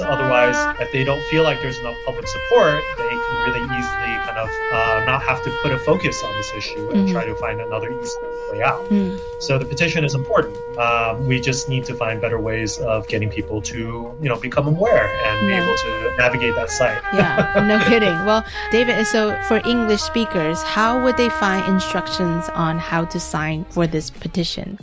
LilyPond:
\new Staff \with { instrumentName = "oboe" } { \time 4/4 \tempo 4 = 81 d'4 ais'2 c''4 | ais'4 g'4 a'4 ais'4 | c''4 ais'2.~ | ais'1~ |
ais'1 | c''2 ais'8 gis'8 g'4~ | g'4 gis'4 g'8 f'8 dis'4~ | dis'1 | }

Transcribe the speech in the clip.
Otherwise, if they don't feel like there's enough public support, they can really easily kind of uh, not have to put a focus on this issue and Mhm. try to find another easy way out. Mm. So the petition is important. Um, we just need to find better ways of getting people to, you know, become aware and be able to navigate that site. yeah, no kidding. Well, David, so for English speakers, how would they find instructions on how to sign for this petition?